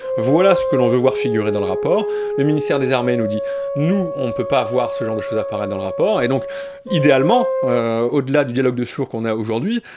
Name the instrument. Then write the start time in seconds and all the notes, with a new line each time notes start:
horn
0.00 C5
0.97 G#4
2.95 C#5
6.85 C5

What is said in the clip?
voilà ce que l'on veut voir figurer dans le rapport. Le ministère des Armées nous dit, nous, on ne peut pas voir ce genre de choses apparaître dans le rapport, et donc idéalement, au-delà du dialogue de sourds qu'on a aujourd'hui,